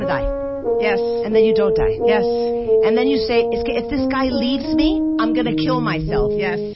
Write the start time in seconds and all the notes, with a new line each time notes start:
0.00 C#4
0.64 A#3
1.30 A3
1.99 A#3
2.65 A3
3.30 A#3
3.96 C4
4.30 C#4
4.63 D#4
5.43 D#3
6.07 G#3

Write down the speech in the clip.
to die. Yes. And then you don't die. Yes. And then you say, if this guy leaves me, I'm going to kill myself. Yes.